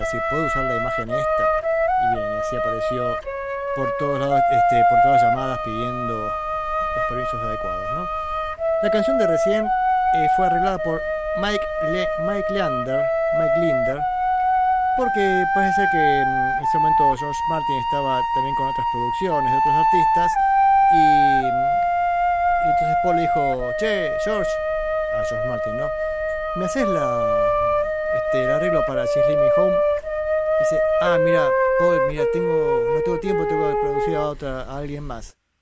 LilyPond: \new Staff \with { instrumentName = "flute" } { \time 4/4 \tempo 4 = 56 e''4 dis''8 e''16 fis''16 dis''4 cis''4 | f''4 dis''2. | e''4 fis''4 dis''2 | e''4 fis''4 g''4. a''8 |
ais''2 a''4 g''4 | f''2 dis''2~ | dis''4 d''4 dis''4 d''4 | dis''4 c''4 ais'4 gis'4 | }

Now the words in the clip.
decir, ¿puedo usar la imagen esta? Y bien, y así apareció por todos lados, este, por todas llamadas pidiendo los permisos adecuados, ¿no? La canción de recién eh, fue arreglada por Mike, Le- Mike Leander, Mike Linder, porque parece ser que mm, en ese momento George Martin estaba también con otras producciones de otros artistas y, mm, y entonces Paul le dijo, che, George, a George Martin, ¿no? ¿Me haces la, este, el arreglo para She's Leaving Home? Dice, ah, mira, Paul, mira, tengo, no tengo tiempo, tengo que producir a otra, a alguien más.